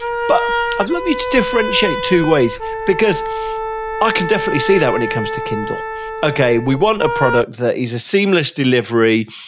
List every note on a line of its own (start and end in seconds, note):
0.00 0.87 A#4
0.89 2.59 B4
2.59 6.94 A4
6.98 7.42 A#4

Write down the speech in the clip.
But I'd love you to differentiate two ways because I can definitely see that when it comes to Kindle. Okay, we want a product that is a seamless delivery